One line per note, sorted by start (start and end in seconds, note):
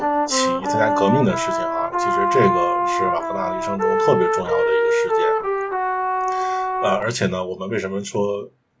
0.00 0.29 D4
0.29 0.61 C4
0.64 1.28 D4
1.28 1.92 E4
1.92 3.19 F4
3.19 3.78 E4
3.78 4.42 A4
4.47 5.08 A#4
5.08 5.40 A4
5.43 5.71 G4
5.71 6.99 F#4